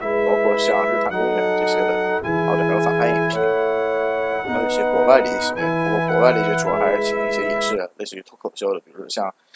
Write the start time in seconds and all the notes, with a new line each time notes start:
0.00 G#3 E4 B4 E5
1.09 F#3 D#4 A4 F#5
2.22 E3 E4 G#4 G#5
3.30 A3 C#5 F#5
4.45 B3 D#4 B4
5.55 E3 E4 G#5
6.08 F#5
6.66 G#3 E5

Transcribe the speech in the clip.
包括像日坛公园这些的，或者，还有反派影评，呃，还有一些国外的一些，不过国外的一些主要还是请一些也是类似于脱口秀的，比如说像，